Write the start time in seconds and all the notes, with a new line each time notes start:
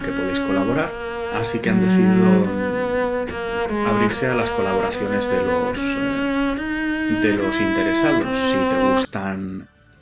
0.00 C#4
0.81 A#3
1.65 F#3
2.44 B3
3.30 A#3
3.69 G#3
4.12 A#3
4.92 B3
5.75 C#4
6.57 D#4
7.40 E4
8.22 C4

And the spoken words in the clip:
que podéis colaborar. Así que han decidido abrirse a las colaboraciones de los eh, de los interesados. Si te gustan